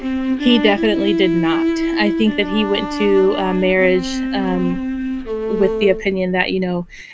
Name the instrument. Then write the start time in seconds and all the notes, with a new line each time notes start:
viola
0.00 C4
0.39 D4
0.76 E4
2.25 D4
3.76 C4
5.25 A3